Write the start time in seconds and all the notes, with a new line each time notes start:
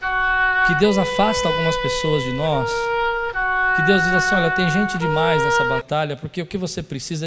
0.02 F#4
0.83 B4
2.51 A#4
3.33 F#4
5.00 A#4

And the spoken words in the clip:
que Deus afasta algumas pessoas de nós, que Deus diz assim: olha, tem gente demais nessa batalha, porque o que você precisa